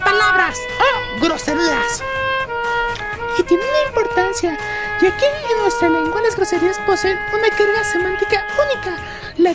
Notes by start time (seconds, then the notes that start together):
0.00 F#4
0.48 B4
1.47 A#4
2.00 C5
2.47 A#4
2.98 G#4
3.17 A#4
3.46 C5
3.92 A#4
4.45 G#4
5.43 A#4
6.39 G#4